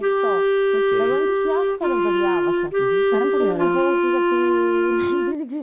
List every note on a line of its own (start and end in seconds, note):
0.00 1.79 G4
1.80 2.69 F4
2.71 3.56 G4
3.56 5.35 F4